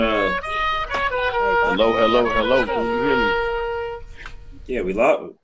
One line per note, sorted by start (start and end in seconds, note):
0.00 0.42 C#5
0.42 0.86 D#5
0.89 1.10 C#5
1.10 1.32 B4
1.32 1.77 A#4
1.80 2.23 D#5
2.23 2.43 C#5
2.43 2.65 B4
2.66 4.01 A#4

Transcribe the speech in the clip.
Uh, Hey, Hello, hello, hello. Can you hear me? yeah, we lost.